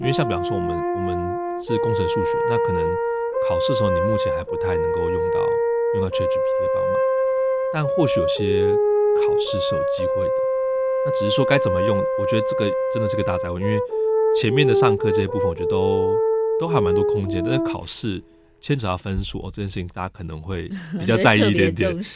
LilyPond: \new Staff \with { instrumentName = "horn" } { \time 4/4 \tempo 4 = 108 f'2. ais'4~ | ais'2 c''2 | ais'2. c''4~ | c''2 cis''4 gis'4~ |
gis'4 cis''4 c''2~ | c''1~ | c''8 b'8 a'4 g'4 a'8 b'8 | a'2 gis'4 e'4 | }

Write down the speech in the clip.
因为像比方说，我们我们是工程数学，那可能 考试的时候，你目前还不太能够用到用到 ChatGPT 的帮忙。但或许有些考试是有机会的。那只是说该怎么用，我觉得这个真的是个大灾问。因为前面的上课这些部分，我觉得都都还蛮多空间，但是考试。牵扯到分数哦，这件事情大家可能会 比较在意一点点。